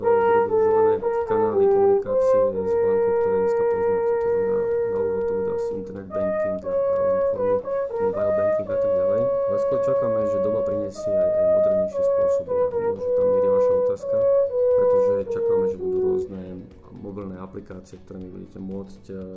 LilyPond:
\new Staff \with { instrumentName = "horn" } { \time 4/4 \tempo 4 = 118 ais'4 a'4 ais'8 a'8 g'4 | c''4 ais'2.~ | ais'1 | dis''4 cis''4. b'8 cis''8 ais'8 |
dis''4 cis''2.~ | cis''4. dis''2 cis''8~ | cis''8 b'8 ais'8 b'2 cis''8~ | cis''8 b'4. ais'4 fis'4 | }